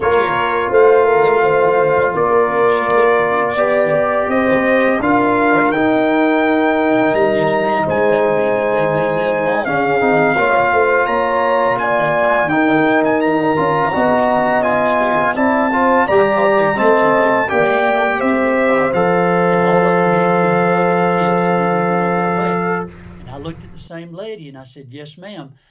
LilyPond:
<<
  \new Staff \with { instrumentName = "trumpet" } { \time 4/4 \tempo 4 = 84 cis''4 f''2 d''4~ | d''2 dis''4 f''4 | g''2 ais''4 gis''4~ | gis''4. f''2 ais''8~ |
ais''8 gis''4 g''8. gis''16 ais''4.~ | ais''8 gis''4 a''4 ais''4 a''8~ | a''8 g''4 e''4 f''4.~ | f''1 | }
  \new Staff \with { instrumentName = "horn" } { \time 4/4 ais'4 c''8 ais'8 c''4 ais'4~ | ais'4 d''4 c''4 ais'4~ | ais'2. c''4~ | c''4. gis'4 cis''8 c''8 cis''8~ |
cis''8 d''4 ais'2 dis''8~ | dis''4. d''8 c''8 d''4 dis''8~ | dis''8 d''4 c''2~ c''8~ | c''1 | }
  \new Staff \with { instrumentName = "trombone" } { \time 4/4 f'1~ | f'4 g'2 f'4 | dis'1~ | dis'4. cis'8 dis'8 f'4.~ |
f'4. dis'4. f'8 fis'8~ | fis'8 f'4 e'8 f'8 g'4 c'8~ | c'8 g'2 a'4.~ | a'1 | }
  \new Staff \with { instrumentName = "tuba" } { \time 4/4 ais4 a2 ais4~ | ais4 b4 c'4 d'4 | dis'2 g4 gis4~ | gis4. cis'8 c'8 ais8 a8 ais8~ |
ais4. dis'4. cis'8 b8~ | b4. c'4 g4 a8~ | a8 ais4 c'4 f4.~ | f1 | }
>>